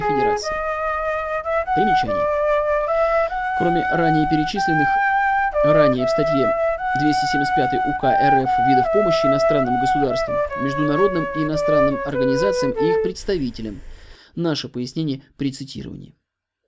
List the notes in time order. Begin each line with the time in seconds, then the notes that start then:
0.00 G#4
0.42 D#5
1.43 E5
1.64 F#5
2.06 D5
2.87 E5
3.29 F#5
4.54 G5
5.52 D5
5.97 E5
6.77 F#5
8.00 G5
8.43 F#5
8.84 E5
9.64 F#5
10.08 E5
10.27 D5
10.49 C#5
11.52 D5
11.90 C#5
12.13 B4
12.74 A4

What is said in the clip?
Федерации. Примечание. Кроме ранее перечисленных ранее в статье 275 УК РФ видов помощи иностранным государствам, международным и иностранным организациям и их представителям. Наше пояснение при цитировании.